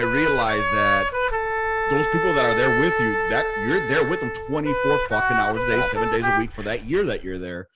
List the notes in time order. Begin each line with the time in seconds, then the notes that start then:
0.00 B4
0.47 C#5
1.12 B4
1.31 A4
4.64 B4
5.10 F#4
5.55 B4
5.95 A4
6.21 G4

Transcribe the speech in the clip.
realized that those people that are there with you, that you're there with them 24 fucking hours a day, Yeah. seven days a week for that year that you're there,